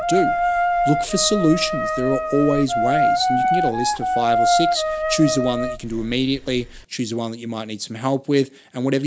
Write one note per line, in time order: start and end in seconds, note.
0.00 1.05 F5
1.07 2.65 D#5
2.67 3.17 F5
3.17 3.69 F#5
3.70 3.96 G#5
3.99 4.23 F#5
4.23 4.75 F5
4.75 5.80 D#5